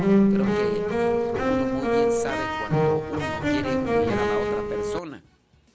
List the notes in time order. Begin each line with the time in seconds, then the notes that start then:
0.00 G3
0.46 G#3
0.90 A#3
1.38 C4
1.82 A#3
2.29 D#4
2.71 D#3
3.19 D#4
3.42 D4
3.63 C4
3.85 A#3
4.09 G#3